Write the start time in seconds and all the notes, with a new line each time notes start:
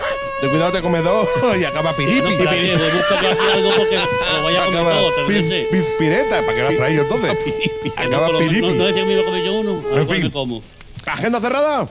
0.00 C#5
0.81 B4
1.61 C#5
2.67 D5
3.21 A4
3.98 B4
4.25 C#5
4.77 B4
5.31 A4
7.97 B4
8.52 A4
9.81 G#4